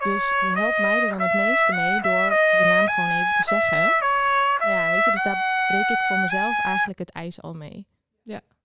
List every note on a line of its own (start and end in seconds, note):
0.00 0.55 C#5
0.55 1.12 D#5
1.19 1.72 E5
1.72 2.01 F#5
2.03 2.30 E5
2.30 2.87 D#5
2.87 3.44 G#5
3.47 4.01 E5
4.01 4.58 C#5
4.60 5.16 E5
5.16 6.29 F#5
6.29 6.86 G#5